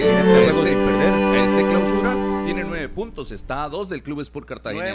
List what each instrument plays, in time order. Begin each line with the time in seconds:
0.00 cello F#3, viola A3, violin A4 D5
0.25 violin C5
0.48 cello G3, viola D4, violin G4 B4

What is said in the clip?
Sí, tiene tres juegos este- sin perder. A este clausura, tiene nueve puntos. Está a dos del Club Sport 9 Cartagena.